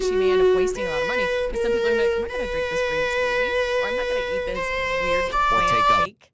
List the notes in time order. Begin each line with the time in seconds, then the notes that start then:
0.00 F#4
0.75 B4
1.54 A#4
2.29 B4
4.55 C5
5.32 D5